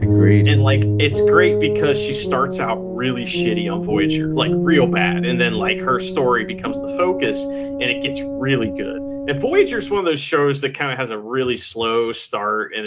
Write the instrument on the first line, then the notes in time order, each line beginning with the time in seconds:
tuba
0.00 G#2
1.12 G#3
2.22 F#3
3.33 F3
3.89 D#3
4.44 F3
5.56 F#3
6.65 C#4